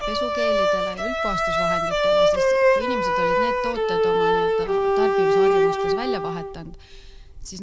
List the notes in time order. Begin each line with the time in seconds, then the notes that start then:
0.00 D5
0.97 E5
1.90 D5
2.35 C5
2.80 B4
3.75 A4
4.66 G4